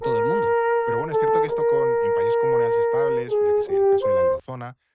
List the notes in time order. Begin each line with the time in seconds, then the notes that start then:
0.01 A#4
1.11 A4
1.48 A#4
3.28 G#4
3.68 G4
4.01 C5